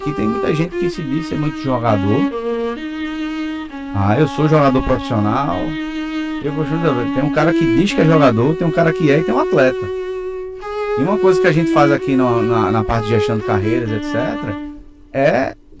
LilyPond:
\new Staff \with { instrumentName = "viola" } { \time 4/4 \tempo 4 = 130 g'4. f'8 dis'2 | cis'4 ais4 dis'2 | cis'1 | dis'2 cis'2 |
e'4 cis'4 fis'2~ | fis'2. gis'4 | fis'4 e'4 fis'2 | gis'4 fis'8 e'8 d'2 | }